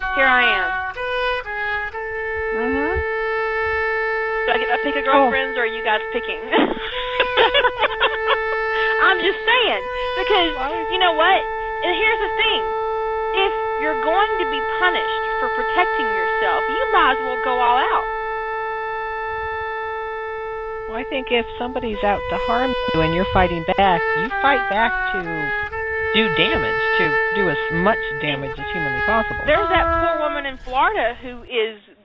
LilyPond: \new Staff \with { instrumentName = "oboe" } { \time 4/4 \tempo 4 = 63 fis'4 b'8 gis'8 a'2~ | a'2.~ a'16 b'8.~ | b'16 a'2 b'4 a'8.~ | a'1~ |
a'1~ | a'2. b'4~ | b'4 a'8 g'8 fis'8 gis'8 a'4~ | a'2 gis'4 e'4 | }